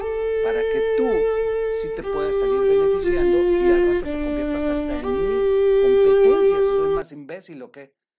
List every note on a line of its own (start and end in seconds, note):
0.00 2.00 A4
2.02 3.02 G4
3.02 4.02 F4
4.03 5.02 D4
5.02 7.02 G4